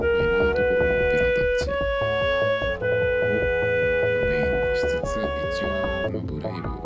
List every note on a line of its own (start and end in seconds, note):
0.00 0.54 A#4
0.54 1.65 B4
1.66 2.77 C#5
2.80 5.02 B4
5.02 6.09 C#5